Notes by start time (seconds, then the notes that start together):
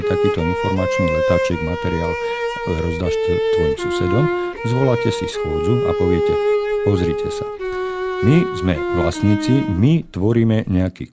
0.00 G#4
0.38 A#4
0.76 C5
1.50 A#4
3.03 A4
3.77 F4
4.56 A#4
5.32 G#4
7.58 F#4
8.75 F4
9.12 D#4